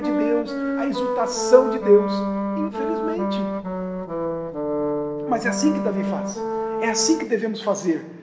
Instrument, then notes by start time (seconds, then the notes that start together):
bassoon
0.00 D4
0.45 C#4
0.92 B3
1.33 A3
1.80 G3
2.72 A3
3.16 G3
3.63 F#3
4.06 E3
4.51 D3
5.43 G3
6.33 A3